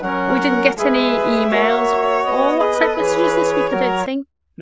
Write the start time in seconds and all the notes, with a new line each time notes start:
0.00 F#3 C#4 A#4 F#5
0.76 G#3 G#4 B4 E5
1.48 A#3 F#4 C#5
2.23 B3 D#5
2.58 G#4 B4
2.79 A4
2.98 E3 G#4 C#5
3.69 F#3 F#4 A#4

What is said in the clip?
We didn't get any emails or, or WhatsApp messages this week, I don't think.